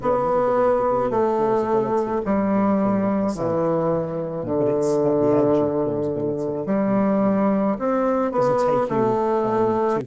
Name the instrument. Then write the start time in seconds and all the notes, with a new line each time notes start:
bassoon
0.02 B3
1.10 A3
2.25 G3
3.34 E3
4.44 D3
6.66 G3
7.78 C4
8.31 B3
8.89 A3